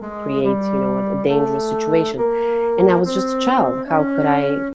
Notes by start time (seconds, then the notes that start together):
0.00 G#3
0.42 G3
1.27 A3
2.17 A#3
3.04 C4
3.86 C#4